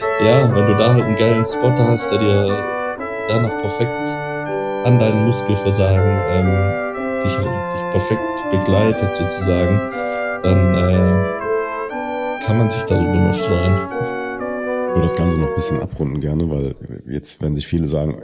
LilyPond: <<
  \new Staff \with { instrumentName = "trumpet" } { \time 4/4 \tempo 4 = 121 e''4 d''4 e''4 fis''4~ | fis''4 d''4 e''4 fis''4~ | fis''4 g''2. | f''2 e''4 a''4~ |
a''2 g''4 e''4 | f''4 e''4 d''4 c''4 | g''2 fis''4 e''4 | fis''4 d''4 cis''2 | }
  \new Staff \with { instrumentName = "horn" } { \time 4/4 cis''4 b'4 a'4. b'8 | cis''4 b'4 a'2~ | a'4 b'2. | c''4 d''4 c''2~ |
c''4 d''2 c''4 | d''4 c''4 b'4 a'4 | b'4 a'2~ a'8 g'8 | fis'2.~ fis'8 e'8 | }
  \new Staff \with { instrumentName = "trombone" } { \time 4/4 a'4 fis'4 e'4 d'4 | cis'4 fis'4 e'4 d'4~ | d'1 | a'4 g'2 f'4~ |
f'2 g'2~ | g'2 e'2 | d'4 e'4 d'4 cis'4~ | cis'4. b4. ais4 | }
  \new Staff \with { instrumentName = "tuba" } { \time 4/4 a4 b4 cis'4 d'4 | ais4 b4 cis'4 d'4 | d4 g2. | a4 b4 c'4 f4 |
f'8 e'8 d'8 c'8 b4 c'4 | b4 c'4 gis4 a4 | b4 cis'4 d'4 a4 | ais4 b4 fis2 | }
>>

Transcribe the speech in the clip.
ja, wenn du da halt einen geilen Spotter hast, der dir da noch perfekt an deinen Muskelversagen ähm, dich, dich perfekt begleitet sozusagen, dann äh, kann man sich darüber noch freuen. Ich würde das Ganze noch ein bisschen abrunden gerne, weil jetzt, wenn sich viele sagen,